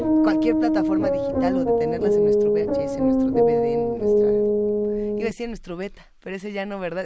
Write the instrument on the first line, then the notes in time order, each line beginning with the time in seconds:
tuba
0.00 D#4
1.00 C#4
1.34 C4
1.65 A#3
1.99 G#3
2.67 C#4
2.98 C4
3.34 A#3
3.99 G#3